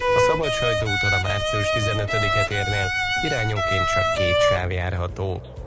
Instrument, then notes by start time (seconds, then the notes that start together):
violin
0.00 B4
0.43 D#5
0.86 F#5
1.24 D#5
2.07 E5
2.51 F#5
3.55 E5
4.16 D5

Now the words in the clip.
A Szabad Sajtó úton a március 15-et érnél irányonként csak két sáv járható.